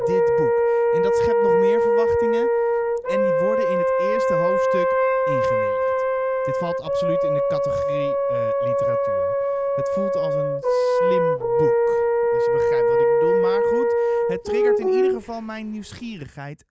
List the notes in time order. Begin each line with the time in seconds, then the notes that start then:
0.00 A#4
3.04 C5
6.84 C#5
10.63 B4
11.40 A#4
14.45 G#4
14.81 F#4